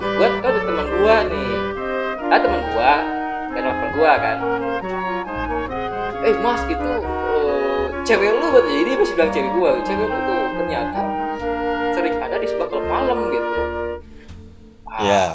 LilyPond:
<<
  \new Staff \with { instrumentName = "flute" } { \time 4/4 \tempo 4 = 137 d''1 | dis''4 f''4 g''8 fis''16 g''16 fis''4 | gis''4 f''4 fis''8 f''8 ais''4 | gis''4 fis''4 f''2 |
fis''4 gis''2.~ | gis''4 ais''4 gis''4 g''4 | gis''4 g''4 f''2 | d''4 dis''4 d''2 | }
  \new Staff \with { instrumentName = "oboe" } { \time 4/4 b'4 a'8 b'8 c''4 b'4 | c''4 ais'2. | gis'2 ais'8 c''8 cis''4 | c''8 cis''8 dis''8 c''8 cis''4. b'8 |
ais'4 dis''4 cis''2~ | cis''2 c''2~ | c''4 ais'2.~ | ais'4 c''4 ais'2 | }
  \new Staff \with { instrumentName = "clarinet" } { \time 4/4 g'4 a'4 g'8 fis'8 g'4~ | g'4 f'4 dis'2~ | dis'4 cis'2 fis'8 f'8 | dis'4 gis'2. |
fis'2 f'2~ | f'4 ais4 dis'2~ | dis'8 d'8 dis'4 d'2 | g'4 f'2. | }
  \new Staff \with { instrumentName = "bassoon" } { \time 4/4 g4 fis4 d4 g4 | c'4 d'4 dis'2 | c'4 cis'4 ais4 fis4 | gis8 ais8 c'8 gis8 cis'4. d'8 |
dis'4 b4 cis'8 b8 ais4~ | ais4 g4 gis8 g8 c'4 | f4 g8 gis8 ais2~ | ais4 a4 ais2 | }
>>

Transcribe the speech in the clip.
gua tau ada teman gua nih. Ah teman gua. Dan teman gua kan. Eh mas itu eh, cewek lu buat jadi masih bilang cewek gua. Cewek lu tuh ternyata sering ada di sebuah klub malam gitu. Ya,